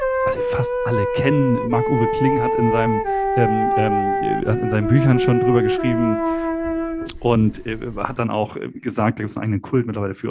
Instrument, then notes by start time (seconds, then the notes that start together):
flute
0.00 C5
0.34 B4
1.70 A4
3.04 G4
4.41 F#4
4.79 E4
5.10 F#4
5.77 E4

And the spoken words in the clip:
also fast alle kennen. Marc-Uwe Kling hat in, seinem, ähm, ähm, hat in seinen Büchern schon drüber geschrieben, und äh, hat dann auch äh, gesagt, da gibt es einen eigenen Kult mittlerweile für